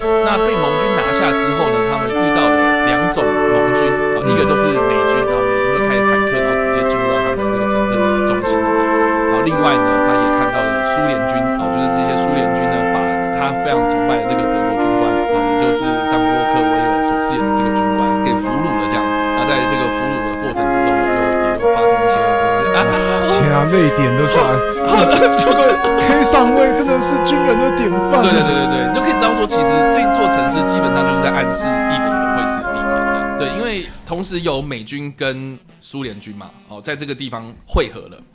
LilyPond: <<
  \new Staff \with { instrumentName = "flute" } { \time 4/4 \tempo 4 = 57 e''2 fis''4 d''4~ | d''2 e''4 d''4 | c''4 d''4 e''4 f''4~ | f''2. g''4~ |
g''8 ais''4 gis''2 f''8 | dis''8 f''4 dis''2 f''8~ | f''8 fis''4 gis''4 fis''4. | f''4 dis''2 cis''4 | }
  \new Staff \with { instrumentName = "oboe" } { \time 4/4 cis''2 d''4 a'4 | b'8 c''8 d''4. c''8 b'4 | a'4 g'2 a'4~ | a'4 ais'2.~ |
ais'4. c''2 gis'8~ | gis'8 cis''2 c''4 cis''8~ | cis''4. b'4 ais'4 c''8 | cis''8 c''8 ais'4 gis'8 fis'8 f'4 | }
  \new Staff \with { instrumentName = "clarinet" } { \time 4/4 a'2. fis'4 | g'2.~ g'8 f'8 | e'4 d'4 c'2~ | c'4 d'8 dis'8 f'8 d'8 dis'4~ |
dis'2.~ dis'8 f'8~ | f'8 ais'2 gis'4.~ | gis'8 cis'8 dis'8 f'4. dis'4 | cis'2 c'4 gis4 | }
  \new Staff \with { instrumentName = "bassoon" } { \time 4/4 a8 b8 cis'8 a8 d'4 d4 | g8 a8 b8 g8 c'4 g4 | a4 b4 c'4 f4~ | f4 ais8 c'8 d'8 ais8 dis'4~ |
dis'8 g4 gis2 cis'8 | c'8 ais8 gis8 fis4 gis4 cis'8~ | cis'8 ais4 f4 fis4 gis8 | ais8 gis8 fis4 gis4 cis4 | }
>>